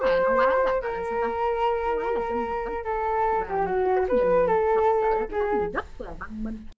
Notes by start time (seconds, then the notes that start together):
0.00 C5
0.82 A#4
2.84 A4
3.48 G4
3.65 F#4
4.08 B4
4.47 A4
5.31 G#4